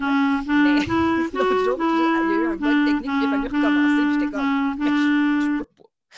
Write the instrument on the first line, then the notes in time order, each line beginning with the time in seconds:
clarinet
0.00 C#4
0.45 D4
0.86 E4
1.32 F#4
1.75 E4
2.58 D4
3.03 C#4
3.50 D4
4.32 C#4
4.77 D4